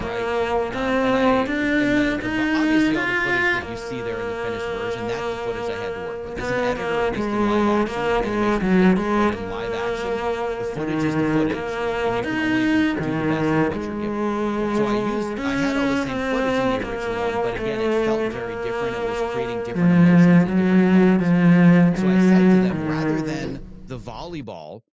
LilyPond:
\new Staff \with { instrumentName = "cello" } { \time 4/4 \tempo 4 = 82 ais4 c'4 d'4 dis'4 | f'4 ais2.~ | ais8. b8 ais8 gis4 ais8 gis8 fis16~ | fis16 gis8 ais2 dis4 ais16~ |
ais8. dis'4 dis4 gis4~ gis16~ | gis4 cis'4 c'4 ais4 | a4 ais2 f4 | fis4 f4 fis4 dis4 | }